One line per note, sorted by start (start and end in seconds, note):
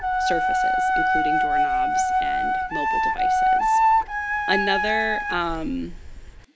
0.00 2.69 F#5
2.69 3.15 A5
3.15 3.58 F#5
3.58 4.04 A5
4.07 5.43 G#5